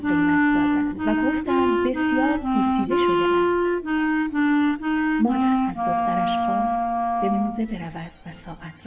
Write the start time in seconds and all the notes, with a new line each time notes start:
0.00 D4
0.95 D#4
1.44 F4
1.92 D#4
2.40 C4
2.87 F4
3.82 D#4
4.30 D4
4.79 D#4
5.24 C4
5.74 A#3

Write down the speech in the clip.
قیمت دادند و گفتند بسیار پوسیده شده است. مادر از دخترش خواست به موزه برود و ساعت